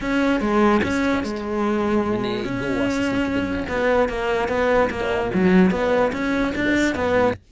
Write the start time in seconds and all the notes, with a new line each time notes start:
0.00 C#4
0.40 G#3
0.83 C#4
1.23 G#3
2.44 C#4
3.68 B3
4.08 A#3
4.48 B3
4.90 A#3
5.34 F#3
5.71 B3
6.12 C#4
6.55 D4
6.95 B3